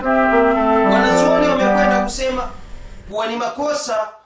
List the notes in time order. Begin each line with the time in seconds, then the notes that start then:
0.00 C4 G4 E5
0.31 A#3
0.55 A3 A4
0.82 G3
1.05 F3 D5
1.58 G3 B3 G4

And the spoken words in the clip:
wanazuoni wamekwenda kusema kuwa ni makosa